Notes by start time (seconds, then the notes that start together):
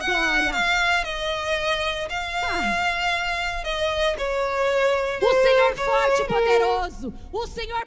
0.00 F#5
0.52 F5
1.04 D#5
2.09 F5
3.64 D#5
4.18 C#5
5.20 C5
5.77 C#5
6.27 A#4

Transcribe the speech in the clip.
Glória? O Senhor forte e poderoso. O Senhor